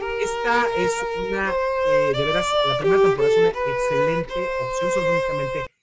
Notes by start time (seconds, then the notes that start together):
0.00 A#4
1.45 C5
2.13 D5
2.82 G4
3.18 A4
3.53 B4
4.29 C5